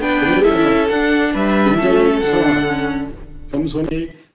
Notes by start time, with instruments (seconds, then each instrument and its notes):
0.00 cello B3, viola D4, violin B4 G5
0.43 cello C#4, viola E4, violin A4 E5
0.89 cello D4, viola D4, violin F#5
1.33 cello G3, violin B4 E5
1.76 cello A3, viola C#4, violin A4
2.19 cello D3, viola D4, violin F#5
2.66 viola C#4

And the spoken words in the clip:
공의를 행하며 인자를 사랑하며 겸손히